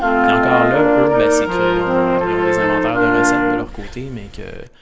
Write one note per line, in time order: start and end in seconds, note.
0.00 0.72 A3
0.00 0.72 C4
0.00 1.10 F4
0.00 0.37 F5
0.39 0.73 D#5
0.72 1.46 A#3
0.72 1.09 D4
0.72 1.46 D5
1.10 1.47 D#4
1.10 2.19 A#4
1.46 2.92 F3
1.46 1.84 F4
1.46 2.94 C5
1.84 2.21 C4
2.19 2.57 F4
2.19 2.92 A4
2.57 2.92 D#4
2.92 3.66 A#2
2.92 3.65 D4
2.92 3.65 F4
2.92 3.67 A#4